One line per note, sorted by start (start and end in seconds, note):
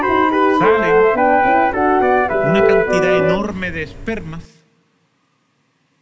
0.00 0.28 F#4
0.00 0.30 C5
0.00 0.71 B5
0.08 0.62 D#4
0.30 0.59 G4
0.30 0.60 B4
0.59 1.13 A3
0.59 1.15 A4
0.59 1.16 C5
0.76 0.87 E5
0.87 1.01 F#5
1.02 1.16 E5
1.13 1.42 B3
1.13 1.43 D4
1.13 1.72 B4
1.13 1.73 G5
1.44 1.72 C#4
1.44 1.71 E4
1.71 2.00 D4
1.71 2.27 F#4
1.71 2.01 A4
1.71 2.28 F#5
2.00 2.29 B3
2.00 2.29 D5
2.28 2.58 G3
2.28 2.85 G4
2.28 3.42 B4
2.28 2.85 E5
2.59 2.87 A3
2.85 3.15 B3
2.85 3.41 F#4
2.85 3.43 D5
3.17 3.46 C#4